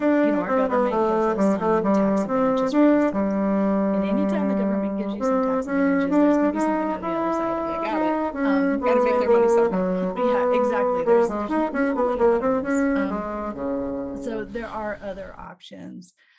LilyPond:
\new Staff \with { instrumentName = "bassoon" } { \time 4/4 \tempo 4 = 133 d'4 c'8 b8 a4 g8 a8 | g4 c'4 d'4 g4~ | g2.~ g8 c'8~ | c'8 cis'4 d'4 dis'4 e'8~ |
e'4. dis'4 cis'4 b8~ | b8 ais4 fis4 b4.~ | b8 ais8 gis8 dis'8 cis'8 b8 ais8 c'8 | cis'4 gis4 cis2 | }